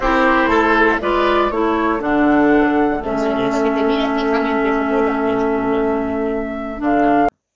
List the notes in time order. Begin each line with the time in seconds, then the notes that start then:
0.00 C4 E4 G4 C5
0.46 A3 A4
1.01 G#3 F4 B4 D5
1.50 A3 E4 A4 C#5
1.99 D3 D4 F#5
3.04 A3 C#4 E5
6.78 D3 D4 F5